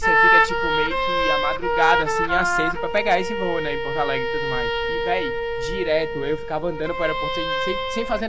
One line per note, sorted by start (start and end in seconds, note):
0.02 0.47 A4
0.47 0.90 A#4
0.90 1.58 C5
1.62 2.05 A#4
2.05 2.28 A4
2.28 2.74 F4
2.74 6.83 A#4
6.83 8.21 C5